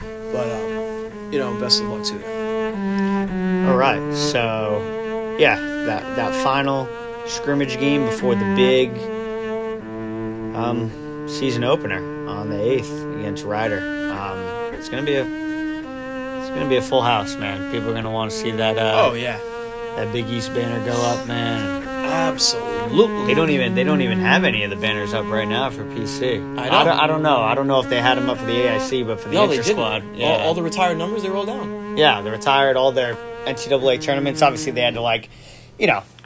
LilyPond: \new Staff \with { instrumentName = "cello" } { \time 4/4 \tempo 4 = 55 a4 gis4 a8 g8 fis8 d8 | a4 d'8 c'8 ais4 a8 g8 | a4 a,4 d2~ | d8 d'8 ais8 dis'4 c'4 cis'8~ |
cis'8 a4 ais4 c'4 cis'8 | c'8 ais8 gis8 fis4 gis4 cis8~ | cis4. cis'8 c'8 ais4 gis8~ | gis2 ais4 dis4 | }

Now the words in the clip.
but um, you know, best of luck to you. All right, so yeah, that that final scrimmage game before the big um, season opener on the eighth against Rider. Um, it's gonna be a it's gonna be a full house, man. People are gonna want to see that. Uh, oh yeah, that Big East banner go up, man. Absolutely. They don't even they don't even have any of the banners up right now for PC. I know. I don't, I don't know. I don't know if they had them up for the AIC, but for the no, intra squad, yeah, All, all the retired numbers they're all down. yeah, they retired all their NCAA tournaments. Obviously, they had to like, you know,